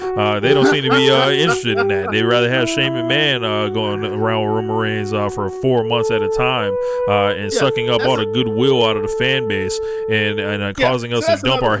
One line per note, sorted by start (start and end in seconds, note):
0.00 0.40 F#4
0.40 0.81 G4
0.83 1.23 A4
1.23 1.64 F#4
1.65 2.06 G4
2.08 2.48 F#4
2.48 3.30 E4
3.30 5.76 F#4
5.77 6.55 A4
6.55 7.37 B4
7.40 10.69 A4